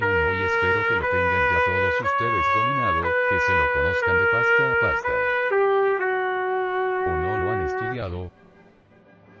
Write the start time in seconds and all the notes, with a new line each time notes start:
0.00 A#4
1.02 B4
2.03 C#5
3.03 B4
4.02 A#4
5.03 B4
5.51 G4
5.99 F#4